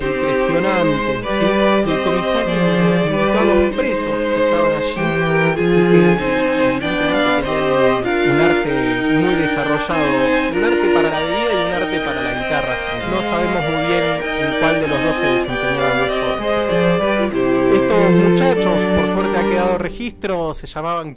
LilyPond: <<
  \new Staff \with { instrumentName = "violin" } { \time 4/4 \tempo 4 = 97 c''2 d''4 dis''4 | d''2 c''2 | g''4 gis''2 g''8 f''8 | dis''4 f''4 g''2 |
gis''4 ais''2 g''4~ | g''4 f''2 g''4 | gis''4 g''8 f''8 dis''4 d''4 | c''2 d''4 ais'4 | }
  \new Staff \with { instrumentName = "violin" } { \time 4/4 g'4 c''4 b'4 c''4~ | c''4 b'4 c''2~ | c''8 ais'8 gis'4 c''4 d''4 | c''4 ais'2. |
c''4 ais'4 d''4 dis''4~ | dis''2 d''4 dis''8 d''8 | dis''4 d''4. c''4 b'8 | g'4 a'2 g'4 | }
  \new Staff \with { instrumentName = "viola" } { \time 4/4 dis'2 g'2 | gis'4 g'8 f'8 dis'2 | g'4 f'4 dis'4 d'4 | g'4 f'4 dis'4. d'8 |
dis'4 f'4 ais'2 | c''2 ais'2 | dis'8 f'8 g'4. gis'4 g'16 f'16 | e'4 f'4 d'2 | }
  \new Staff \with { instrumentName = "cello" } { \time 4/4 c'4 gis4 g4 c'4 | f4 g4 gis2 | e4 f4 c'4 b4 | c'4 d'4 dis'4 d'4 |
c'4 d'4 ais4 dis'8 d'8 | c'8 ais8 gis4 ais4 dis'4 | c'4 b4 c'8 gis8 f8 g8 | c4 f4 fis4 g4 | }
>>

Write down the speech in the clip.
impresionante, ¿sí? Y el comisario invitó a dos presos que estaban allí y que evidentemente tenían un, un arte muy desarrollado, un arte para la bebida y un arte para la guitarra. No sabemos muy bien en cuál de los dos se desempeñaban mejor. Estos muchachos, por suerte ha quedado registro, se llamaban